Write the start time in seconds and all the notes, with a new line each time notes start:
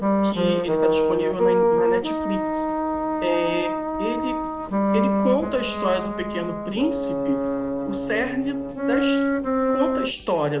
0.00 G3
0.35 F3
0.66 D#3
1.38 A#3
2.02 D#4
4.70 G3
5.41 G#3
6.74 C#3
8.75 C#4
9.43 C4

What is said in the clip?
que ele está disponível na, na Netflix. É, ele ele conta a história do Pequeno Príncipe, o cerne das conta a história